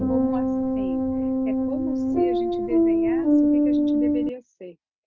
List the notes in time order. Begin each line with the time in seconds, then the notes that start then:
0.00 C4
2.16 F4
2.69 E4
3.23 D4